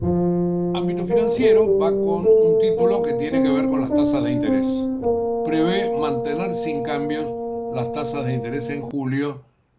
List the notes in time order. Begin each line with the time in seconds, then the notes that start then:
0.01 F3
1.09 A#3
1.40 A3
1.65 G3
2.22 A3
2.77 A#3
3.31 C4
3.90 D4
4.45 C4
5.02 A#3